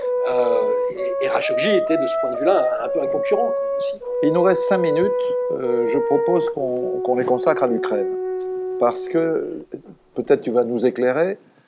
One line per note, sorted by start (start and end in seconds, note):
0.00 0.94 B4
0.95 1.41 C#5
1.41 1.87 D#5
1.87 2.34 E5
2.34 2.80 D#5
2.81 3.98 C#5
4.00 5.62 B4
5.62 6.55 A#4
6.58 9.39 F#4